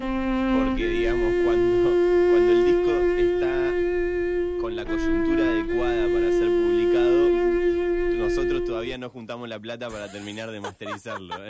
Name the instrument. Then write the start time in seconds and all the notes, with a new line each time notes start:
viola
0.00 C4
0.79 F4
4.87 E4
5.68 F4